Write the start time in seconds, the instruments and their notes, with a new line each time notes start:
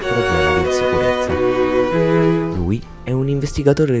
0.00 cello A#3, viola F#4, violin C#5 F#5
0.63 cello B3, violin B4 D#5
1.27 cello B2, viola D#4, violin F#4 B4
1.90 cello E3, viola E4, violin G#4